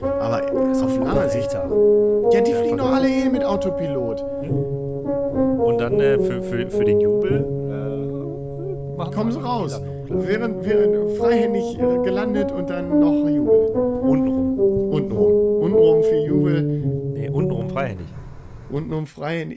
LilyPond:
\new Staff \with { instrumentName = "tuba" } { \time 4/4 \tempo 4 = 107 cis'4 c'4 cis'4 gis4 | ais4 c'4 cis'2 | cis4 cis'8 c'8 ais8 gis8 fis4 | gis4 cis2.~ |
cis2 fis4 gis4 | ais4 b4 cis'4 d'4 | a8 b8 c'4 g4 gis4 | a4 d4 cis4 fis4 | }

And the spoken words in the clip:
Aber auf lange Sicht. Ja, die der fliegen doch alle eh mit Autopilot. Und dann äh, für, für, für den Jubel äh, machen Kommen sie die raus. Landung, klar. Während, während freihändig gelandet und dann noch Jubel. Untenrum. Untenrum. Untenrum für Jubel, Nee, untenrum freihändig. untenrum frei.